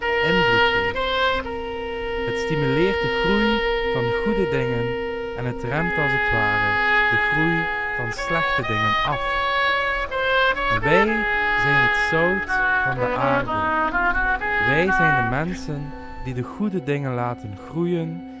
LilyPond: \new Staff \with { instrumentName = "oboe" } { \time 4/4 \tempo 4 = 125 ais'2 c''4 ais'4~ | ais'1~ | ais'1 | gis'1~ |
gis'4 cis''4 dis''4 cis''4~ | cis''4 c''4 cis''8 a'8 gis'4~ | gis'2 fis'4 b8 cis'8 | dis'4 f'8 fis'8 gis'4 fis'4 | }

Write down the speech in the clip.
invloed heeft. Het stimuleert de groei van goede dingen en het remt als het ware de groei van slechte dingen af. Wij zijn het zout van de aarde. Wij zijn de mensen die de goede dingen laten groeien